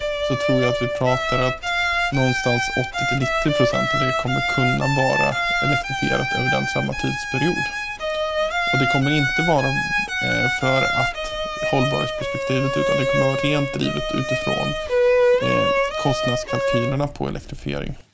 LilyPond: \new Staff \with { instrumentName = "violin" } { \time 4/4 \tempo 4 = 113 d''2 e''4 f''4 | g''4. f''8 e''8 d''8 e''4 | f''4 a''4 f''4 g''4~ | g''4 gis''2 dis''4 |
f''4 fis''4 gis''4 fis''4 | f''4 dis''2 cis''4~ | cis''2 dis''2 | b'4 cis''4 dis''4 cis''4 | }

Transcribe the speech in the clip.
så tror jag att vi pratar att någonstans 80-90 procent av det kommer kunna vara elektrifierat över den samma tidsperiod. Och det kommer inte vara eh, för att hållbarhetsperspektivet utan det kommer vara rent drivet utifrån eh, kostnadskalkylerna på elektrifiering.